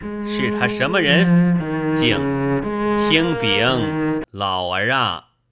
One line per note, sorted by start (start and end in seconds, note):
0.01 1.06 G#3
1.06 1.59 F3
1.59 2.10 D#3
2.10 2.62 C#3
2.62 3.15 G#3
3.16 3.68 A#3
3.68 4.21 D#3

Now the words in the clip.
是他什么人？敬听禀老儿啊，